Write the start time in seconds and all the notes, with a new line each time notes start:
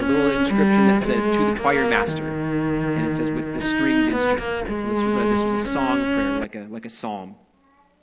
0.00 C#4
0.49 G3
1.04 G#3
1.57 A#3
2.07 D#3
3.60 D#4
4.11 B3
4.38 A#3
4.68 G#3
5.65 C#4